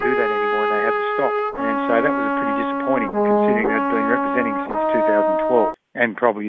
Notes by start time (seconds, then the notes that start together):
0.00 G#4
1.56 C#4
3.12 G#3
3.65 C#4
4.73 D#4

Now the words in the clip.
do that anymore and they had to stop. And so that was a pretty disappointing considering they'd been representing since 2012 and probably